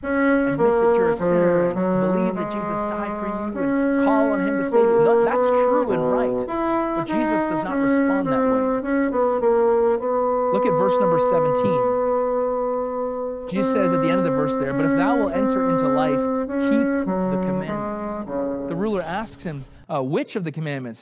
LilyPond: \new Staff \with { instrumentName = "bassoon" } { \time 4/4 \tempo 4 = 102 cis'4 ais4 f4 fis4 | gis2 cis'2 | ais4 b4 b,4 e'4 | dis'4 cis'4 c'4 cis'8 b8 |
ais4 b2.~ | b2. c'4~ | c'4 cis'4 c'2 | cis'4 fis4 gis4 cis4 | }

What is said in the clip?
Admit that you're a sinner and believe that Jesus died for you and call on Him to save you. That's true and right, but Jesus does not respond that way. Look at verse number 17. Jesus says at the end of the verse there, But if thou wilt enter into life, keep the commandments. The ruler asks him, uh, Which of the commandments?